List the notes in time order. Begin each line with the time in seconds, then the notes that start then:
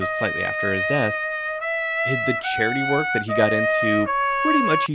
0.00 D#5
1.60 E5
2.43 F#5
3.28 D#5
4.05 C#5